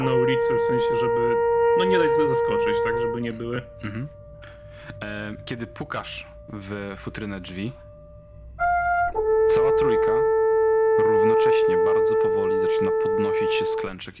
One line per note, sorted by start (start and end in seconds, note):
0.00 3.20 A#4
3.20 8.56 D5
8.58 9.12 F5
9.14 13.94 A4